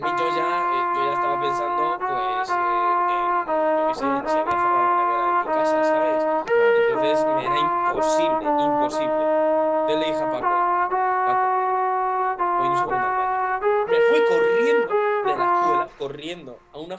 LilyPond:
\new Staff \with { instrumentName = "trombone" } { \time 4/4 \tempo 4 = 121 f'1 | fis'4 f'2 dis'4 | cis'8 dis'8 f'2 dis'4~ | dis'4 ais'4 dis'4 f'4 |
dis'4 d'4 dis'2~ | dis'4 f'4 fis'2~ | fis'4 f'4 fis'4. gis'8 | ais'2 gis'8. fis'16 f'4 | }